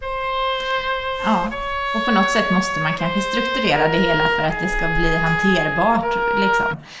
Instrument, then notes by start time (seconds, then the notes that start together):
oboe
0.01 C5
1.50 C#5
2.98 C5
3.73 A#4
4.49 G#4
6.01 A#4